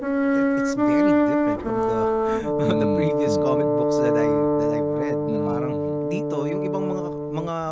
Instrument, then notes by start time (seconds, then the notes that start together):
bassoon
0.00 C#4
0.76 D4
1.64 A3
2.40 D3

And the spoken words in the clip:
that it's very different from the the Mm, previous mm, comic mm. books that I that I've read na Mm, parang mhm. dito yung ibang mga mga